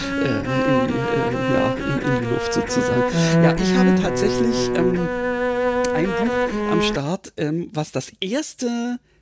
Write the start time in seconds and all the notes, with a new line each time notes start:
0.00 C#4
0.45 C4
0.89 A#3
1.32 C4
1.79 C#4
2.02 B3
2.22 A#3
2.68 B3
3.12 E3
3.57 F#3
4.05 B2
4.96 B3
6.04 A#3
6.26 B3
6.50 G#3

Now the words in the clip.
äh, in die, äh, ja, in, in die Luft sozusagen. Ja, ich habe tatsächlich ähm, ein Buch am Start, ähm, was das erste